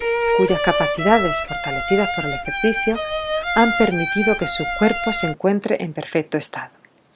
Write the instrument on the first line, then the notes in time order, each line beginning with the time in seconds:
violin
0.00 A#4
0.48 D5
0.98 E5
1.48 F5
2.44 G5
2.94 D#5
3.43 F5
3.90 G5
4.40 F5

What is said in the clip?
cuyas capacidades, fortalecidas por el ejercicio, han permitido que su cuerpo se encuentre en perfecto estado.